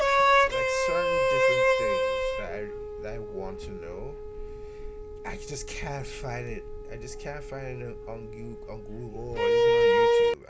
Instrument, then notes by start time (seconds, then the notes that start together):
violin
0.00 C#5
0.50 C5
2.46 G#4
9.35 A#4